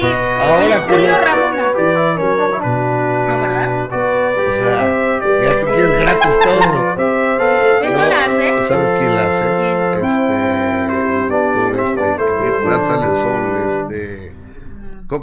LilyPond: <<
  \new Staff \with { instrumentName = "trumpet" } { \time 4/4 \tempo 4 = 138 dis''4. fis''8 e''4 d''8 cis''8 | d''4 cis''4 b'2~ | b'4 d''2 e''4 | d''4 e''4 c''4. d''8 |
e''4 f''4 g''8. f''16 e''4 | f''2. g''4~ | g''4 c''4 d''4 e''8 d''8 | c''2 b'2 | }
  \new Staff \with { instrumentName = "horn" } { \time 4/4 b'2 cis''4 b'4~ | b'4 ais'4 fis'2~ | fis'4 b'2 c''4 | b'2 a'4. b'8 |
c''2 d''4 c''4~ | c''1~ | c''4 g'2. | a'2 g'2 | }
  \new Staff \with { instrumentName = "trombone" } { \time 4/4 fis'2 g'8 fis'4. | g'8 e'8 cis'8 d'16 e'16 d'2~ | d'4 fis'4 g'2~ | g'4 e'2 f'4 |
g'4 a'4 g'2 | a'2. e'4~ | e'2 d'4 c'8 d'8 | e'4 d'2. | }
  \new Staff \with { instrumentName = "tuba" } { \time 4/4 b,4 b4 ais4 b4 | e4 fis4 b,2~ | b,4 b4 g4 c'4 | g4 gis4 a4 f4 |
c'4 b8 a8 b4 c'4 | f2. c'4~ | c'2 b4 c'8 b8 | a8 g8 f8 d8 g2 | }
>>